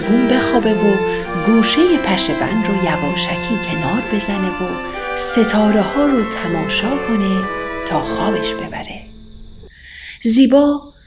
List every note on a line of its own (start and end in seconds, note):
0.00 0.62 G3
0.00 0.62 E4
0.00 0.62 A#4
0.00 0.61 G5
0.61 1.23 F3
0.61 1.85 F4
0.61 1.24 A4
0.61 1.23 A5
1.23 1.86 A#3
1.23 1.88 D5
1.23 2.47 G5
1.85 2.49 C4
1.85 2.47 E4
1.85 4.33 C5
2.48 3.71 F3
2.48 4.93 F4
2.48 4.93 A5
3.71 4.02 F4
4.04 4.34 E4
4.33 4.64 D4
4.33 5.56 D5
4.64 4.95 C4
4.93 5.58 B3
4.93 6.17 G4
4.93 5.24 G5
5.28 5.58 F5
5.58 5.87 C4
5.58 7.42 C5
5.58 6.81 E5
5.87 6.18 B3
6.19 6.48 A3
6.19 7.43 A4
6.48 6.79 G3
6.81 7.41 F#3
6.81 8.05 D5
7.41 8.02 G#3
7.41 8.68 E4
7.41 8.04 B4
8.03 8.65 A3
8.03 8.66 A4
8.03 8.67 C5